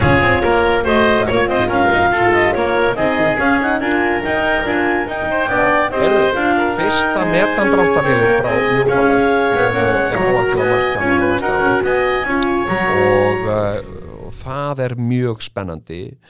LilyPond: <<
  \new Staff \with { instrumentName = "clarinet" } { \time 4/4 \tempo 4 = 142 cis''2 dis''4 cis''8 dis''8 | f''4. dis''8 cis''4 dis''4 | f''8 fis''8 gis''4 g''4 gis''4 | g''2 dis''4 f''4 |
g''4 gis''2 g''4 | gis''4 f''2 fis''4 | ais''4 gis''2 fis''4 | gis''2 ais''2 | }
  \new Staff \with { instrumentName = "oboe" } { \time 4/4 gis'4 ais'4 c''4 cis''8 c''8 | ais'4 a'4 ais'4 gis'4~ | gis'4 ais'2.~ | ais'8 c''8 d''4 c''4. ais'8~ |
ais'4 c''4 cis''2 | dis''4 cis''2.~ | cis''8 ais'8 dis''4 cis''8 b'8 ais'4 | dis''4 cis''2. | }
  \new Staff \with { instrumentName = "horn" } { \time 4/4 f'2 fis'4 f'4~ | f'2. dis'4 | cis'8 dis'8 f'4 dis'4 f'4 | dis'4 d'4 g'4 f'4 |
dis'2 gis'4 ais'4 | gis'2. cis'4 | fis'2 f'4 fis'4~ | fis'4 f'4 fis'2 | }
  \new Staff \with { instrumentName = "double bass" } { \time 4/4 cis'8 c'8 ais4 a4 ais8 c'8 | cis'8 dis'8 f'4 ais4 c'4 | cis'4 d'4 dis'4 d'4 | dis'4 b4 c'4 d'4 |
dis'4 gis4 cis'4 c'8 ais8 | c'4 cis'4. b8 ais8 gis8 | fis4 b4 cis'4 dis'8 cis'8 | b4 cis'4 fis2 | }
>>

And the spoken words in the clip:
ferð til Suður Afríku. Og uh, allt gott um það. Herðu, fyrsta metandráttavélinn frá New Holland uh, er áætlu að marka núna næsta ári og, uh, og það er mjög spennandi.